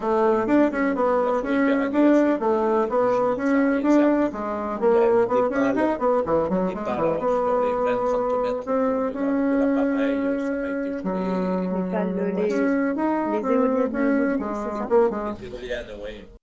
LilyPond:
\new Staff \with { instrumentName = "bassoon" } { \time 4/4 \tempo 4 = 125 a4 d'8 cis'8 b4 cis'4 | d'4 a4 b4 cis'4 | d'4 gis4 ais4 b8 cis'8 | dis'8 b8 e8 fis8 gis8 e8 b4~ |
b2 c'4 cis'4~ | cis'2. fis4~ | fis2 cis'4 dis'4 | c'4 cis'4 gis4 ais8 gis8 | }